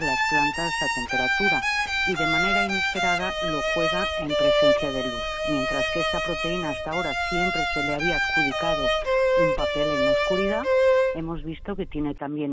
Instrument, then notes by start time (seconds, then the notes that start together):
violin
0.00 A5
0.53 A#5
1.08 G5
1.61 G#5
1.86 G5
2.15 F5
2.68 G5
2.95 F5
3.19 D#5
4.29 D5
4.77 D#5
6.92 F5
7.99 G5
8.51 D#5
9.04 C5
9.58 D5
10.63 C5